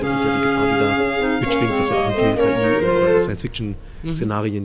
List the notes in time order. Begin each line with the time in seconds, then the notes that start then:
0.00 C#3 C#4 G#4 F5
0.97 C#4
1.18 C4 D#4
1.41 A#3 C#4 C#5
1.66 G#3 C4
1.87 G3 A#3 D#5
2.10 A3 C4 C5
2.34 A#3 C#4 A#4 C#5
2.59 D#4
2.80 F3 F4 C5
3.05 A4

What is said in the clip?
Das ist ja die Gefahr, die da mitschwingt, was ja auch in vielen KI- äh, oder Science-Fiction-Szenarien mhm.